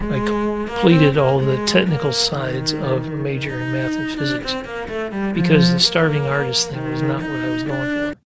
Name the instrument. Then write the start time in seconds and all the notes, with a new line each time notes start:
cello
0.00 G#3
0.67 A#3
0.90 C4
1.15 A#3
1.40 G#3
1.87 A#3
2.32 D#3
3.48 D#4
4.17 D4
4.43 C4
4.64 A#3
4.88 A3
5.11 G3
5.36 F3
5.81 A#3
6.73 D#3
7.20 D#4
7.69 D4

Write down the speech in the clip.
I completed all the technical sides of a major in math and physics because the starving artist thing was not what I was going for.